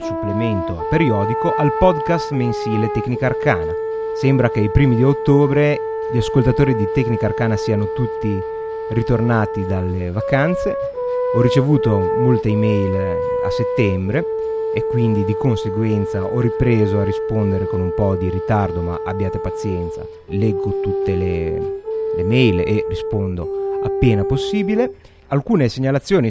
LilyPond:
\new Staff \with { instrumentName = "horn" } { \time 4/4 \tempo 4 = 77 e'4 a'2 gis'4 | a'1~ | a'1~ | a'4 cis''4 b'4 a'4 |
b'2 a'2~ | a'1~ | a'2 g'2 | a'2 g'2 | }